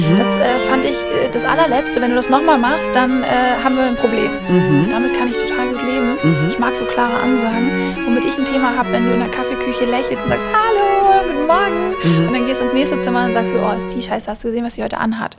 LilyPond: <<
  \new Staff \with { instrumentName = "violin" } { \time 4/4 \tempo 4 = 136 d''4 f''4 d''4 g''4~ | g''4 gis''2 f''4~ | f''4 fis''4 a''4 gis''4 | fis''4 f''4 fis''4 dis''4 |
f''4 fis''4 gis''4 fis''4 | e''4 dis''2 e''4 | fis''8 e''8 dis''4 e''4 cis''4 | dis''4 cis''2. | }
  \new Staff \with { instrumentName = "violin" } { \time 4/4 ais'4 c''4 ais'2~ | ais'4 gis'4 c''4 cis''4~ | cis''2.~ cis''8 b'8 | a'8 b'8 cis''2 b'4~ |
b'4 ais'4 cis''2 | ais'4 b'2. | cis''4 b'2 cis''4~ | cis''8 b'4. ais'2 | }
  \new Staff \with { instrumentName = "viola" } { \time 4/4 g'4 f'2 dis'4~ | dis'2 gis'2~ | gis'4 cis'4 fis'4 f'4 | fis'4 gis'4 fis'2 |
gis'4 cis'4 e'4 cis'4 | fis'2. gis'4 | fis'2 gis'4 fis'4~ | fis'1 | }
  \new Staff \with { instrumentName = "cello" } { \time 4/4 g4 a4 ais4 dis4 | dis'4 c'4 gis4 cis'4~ | cis'4 a8 gis8 fis4 cis'4 | d'4 cis'8 b8 ais4 b8 ais8 |
gis4 fis4 cis'4 ais4 | fis4 b4 ais4 gis4 | ais4 b4 gis4 ais4 | b4 fis2. | }
>>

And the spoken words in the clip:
Das äh, fand ich äh, das allerletzte. Wenn du das nochmal machst, dann äh, haben wir ein Problem. Mhm. Damit kann ich total gut leben. Ich mag so klare Ansagen, womit ich ein Thema habe, wenn du in der Kaffeeküche lächelst und sagst, hallo, guten Morgen. Mhm. Und dann gehst du ins nächste Zimmer und sagst so, oh, ist die scheiße, hast du gesehen, was sie heute anhat?